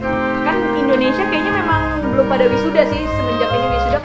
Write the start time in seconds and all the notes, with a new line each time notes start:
0.00 C4 D#4 G4 C5
0.50 A#3
1.01 G#3 G#4
2.00 G3 A#4
2.95 G#3 C5
3.03 D#5
3.48 G#4 F5